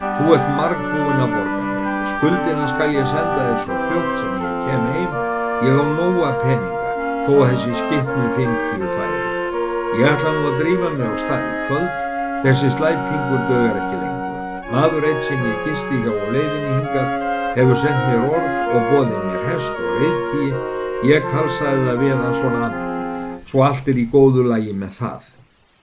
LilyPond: <<
  \new Staff \with { instrumentName = "flute" } { \time 4/4 \tempo 4 = 82 g'4 a'4 b'4 a'4 | g'4 c''4 a'4 d''4 | ais'4 f''4 dis''4 cis''4 | c''4 cis''2 dis''4 |
f''4 fis''2. | gis''2 dis''4 f''4 | fis''4 f''4 dis''4 cis''4 | c''2 ais'4 gis'4 | }
  \new Staff \with { instrumentName = "oboe" } { \time 4/4 d'2~ d'8 g'4 fis'8 | d'4 g'4 f'2~ | f'2 ais'8 c''8 f'8 g'8 | a'4 ais'2 gis'4~ |
gis'4 ais'2. | cis''2 c''4 cis''8 c''8 | ais'4 gis'8 cis''8 ais'2~ | ais'4 a'4 f'2 | }
  \new Staff \with { instrumentName = "clarinet" } { \time 4/4 b4 d'2 c'4 | b4 c'2 ais4~ | ais4. cis'4 c'8 cis'8 dis'8 | f'2 fis'4 dis'4 |
cis'1 | f'8 fis'8 gis'2. | cis'8 dis'8 f'4 fis'4 f'4 | fis'4 f'8 dis'8 cis'4 c'4 | }
  \new Staff \with { instrumentName = "bassoon" } { \time 4/4 g4 fis4 g4 d4 | g,4 e4 f4 ais4~ | ais2 g8 a8 ais4 | f4 ais2 c'4 |
cis'4 fis2. | cis8 dis8 f8 fis8 gis4 cis'4 | ais8 c'8 cis'8 ais8 fis8 gis8 ais4 | dis4 f4 ais4 f4 | }
>>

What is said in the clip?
Þú ert margbúin að borga mér. Skuldina skal ég senda þið svo fljótt sem ég kem heim. Ég á nóga peninga þó að þessi skittnu 50 færu. Ég ætla nú að drífa mig á stað í kvöld. Þessi slæpingur dögar ekki lengur. Maður eitt sem ég gisti hjá og leiðinni hingað hefur sendt mér orð og bóðið mér hest og reyðtíi. Ég kalsaði það við hann svona svo allt er í góðu lagi með það.